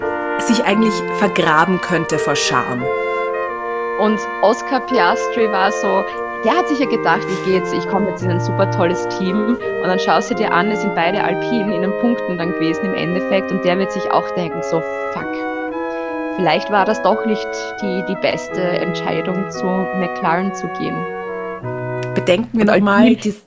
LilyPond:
<<
  \new Staff \with { instrumentName = "trumpet" } { \time 4/4 \tempo 4 = 86 ais'4 c''4 d''4 dis''4 | f''8. dis''16 d''2 c''8. dis''16~ | dis''8. d''4 c''2 ais'16~ | ais'4.~ ais'16 dis''4 f''4 g''16~ |
g''8. dis''2.~ dis''16~ | dis''8. e''4 fis''8. gis''4.~ | gis''8 fis''4. e''2 | dis''4 cis''2 b'4 | }
  \new Staff \with { instrumentName = "horn" } { \time 4/4 f'4 a'4 ais'2 | c''4 ais'2 c''4~ | c''8. ais'2 a'4 f'16~ | f'4.~ f'16 ais'4 gis'4 g'16~ |
g'8. c''4 ais'4 c''4~ c''16~ | c''8. cis''4 b'4.~ b'16 cis''8~ | cis''4. b'2~ b'8~ | b'2 ais'4 fis'4 | }
  \new Staff \with { instrumentName = "trombone" } { \time 4/4 d'4 f'2 g'4 | f'1~ | f'4.~ f'16 g'4 f'8 dis'8 d'16~ | d'4~ d'16 c'8 ais4 c'8 d'8 dis'16~ |
dis'4.~ dis'16 g'2 gis'16~ | gis'4.~ gis'16 fis'8. e'4.~ | e'4. dis'4 gis'4. | fis'2~ fis'8 e'8 dis'4 | }
  \new Staff \with { instrumentName = "tuba" } { \time 4/4 ais4 f4 ais4 a8 g8 | a4 ais2 a4~ | a8. ais4 dis4 f4 ais,16~ | ais,8. ais8 gis8 g4 f4 dis16~ |
dis8. gis4 dis'8 cis'8 c'4 gis16~ | gis8. cis'4 dis'8. e'8 dis'8 cis'8 | b8 a4 b4 e4. | b4 fis2 b,4 | }
>>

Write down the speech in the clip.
sich eigentlich vergraben könnte vor Scham. Und Oscar Piastri war so, der hat sich ja gedacht, ich gehe jetzt, ich komme jetzt in ein super tolles Team und dann schaust du dir an, es sind beide Alpinen in den Punkten dann gewesen im Endeffekt und der wird sich auch denken, so fuck, vielleicht war das doch nicht die, die beste Entscheidung, zu McLaren zu gehen. Bedenken wir nochmal